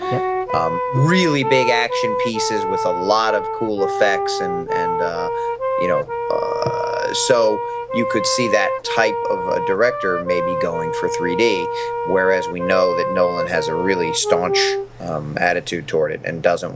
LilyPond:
\new Staff \with { instrumentName = "saxophone" } { \time 4/4 \tempo 4 = 129 fis'4 b'2 a'4 | b'4 a'2. | g'2 a'4 ais'4 | c''4 ais'2.~ |
ais'4 c''2 ais'4~ | ais'4 d''4 c''4 ais'4~ | ais'2. c''4~ | c''4 ais'4. gis'8 g'4 | }